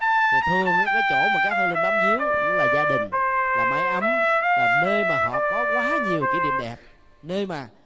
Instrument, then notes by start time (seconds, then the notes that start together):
trumpet
0.00 A5
0.42 A#5
0.65 A5
0.86 G5
1.50 F5
1.74 E5
2.18 D5
3.12 C5
4.01 E5
4.41 F5
4.85 E5
5.32 D5
6.20 C5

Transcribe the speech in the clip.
Thì thường cái chỗ mà các hương linh bám víu, nó là gia đình, là mái ấm, là nơi mà họ có quá nhiều kỷ niệm đẹp, nơi mà